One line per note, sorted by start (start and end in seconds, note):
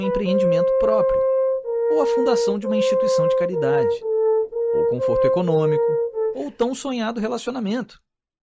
0.00 0.24 B4
0.24 1.64 C5
1.64 2.58 A#4
2.62 3.52 C5
3.52 3.99 A#4
4.01 4.48 A4
4.52 4.97 A#4
4.97 5.43 C5
5.43 6.13 A#4
6.13 6.37 A4